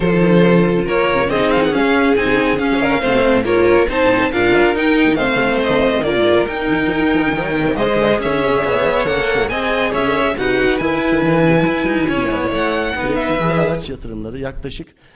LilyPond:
<<
  \new Staff \with { instrumentName = "violin" } { \time 4/4 \tempo 4 = 139 c''2 cis''4 dis''8 f''16 fis''16 | f''4 gis''4 f''2 | cis''4 a''4 f''4 g''4 | f''4 dis''4 d''4 g''4~ |
g''2 dis''4 e''4~ | e''4 fis''4 gis''4 e''4 | fis''4 gis''2.~ | gis''4 fis''4. e''4. | }
  \new Staff \with { instrumentName = "violin" } { \time 4/4 a'2 ais'4 gis'4~ | gis'2~ gis'8 ais'8 c''4 | ais'4 c''4 ais'2 | c''2 ais'2~ |
ais'2 c''4 cis''4~ | cis''2 dis''4 cis''4 | b'1 | cis''2 b'2 | }
  \new Staff \with { instrumentName = "viola" } { \time 4/4 f'2. dis'4 | cis'4 dis'4 cis'4 c'4 | f'4 dis'4 f'4 dis'4 | c'2 f'4 dis'4~ |
dis'2 gis'2~ | gis'4 a'4 gis'2 | fis'4 e'2.~ | e'2 dis'4 gis'4 | }
  \new Staff \with { instrumentName = "cello" } { \time 4/4 f2 ais4 c'4 | cis'4 c'4 cis'4 a4 | ais4 c'4 d'4 dis'4 | a2 ais4 dis'4~ |
dis'4 dis4 gis4 cis'4 | b4 ais4 c'4 cis'4 | dis'4 e'4 e4 e'8 dis'8 | cis'8 b8 a4 b4 e4 | }
>>